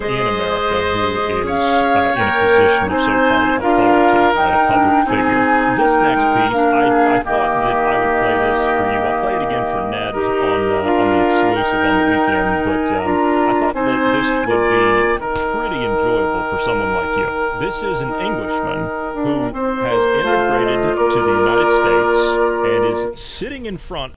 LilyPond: <<
  \new Staff \with { instrumentName = "flute" } { \time 4/4 \tempo 4 = 83 dis''2 f''4 g''4 | gis''4 f''4 g''4 gis''4 | g''4 f''4 dis''2~ | dis''2. f''4 |
g''4. gis''8 ais''4 gis''4~ | gis''4 g''2.~ | g''1 | f''8 dis''8 d''2. | }
  \new Staff \with { instrumentName = "oboe" } { \time 4/4 c''2 cis''2 | c''4 ais'2 gis'4 | ais'4. gis'8 g'2~ | g'2 ais'2~ |
ais'2. c''4 | d''4 ais'2.~ | ais'2. c''4~ | c''4 ais'2. | }
  \new Staff \with { instrumentName = "clarinet" } { \time 4/4 gis'2. ais'4 | dis'4 f'4 dis'8 d'8 dis'4~ | dis'4 d'4 ais2~ | ais2 g'4 f'4 |
dis'2 f'4 dis'4 | f'4 dis'2.~ | dis'1 | f'1 | }
  \new Staff \with { instrumentName = "bassoon" } { \time 4/4 gis2 cis'4 ais4 | c'4 d'4 dis'4 c'4 | ais8 gis8 ais4 dis2~ | dis2 dis'4 d'4 |
dis'2 d'4 c'4 | ais4 dis2.~ | dis4 dis'4. d'8 c'8 ais8 | a4 ais2. | }
>>